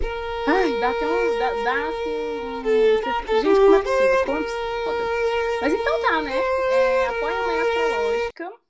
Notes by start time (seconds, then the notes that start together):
0.01 A#4
2.63 A4
3.02 A#4
3.27 A4
3.44 G4
3.85 C5
4.27 A#4
6.29 C5
7.08 A#4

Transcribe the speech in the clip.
Ai, dá até um. Dá, dá assim um. um... Gente, como é possível? Como é possível? Mas então tá, né? É, apoie a Manhã Astrológica.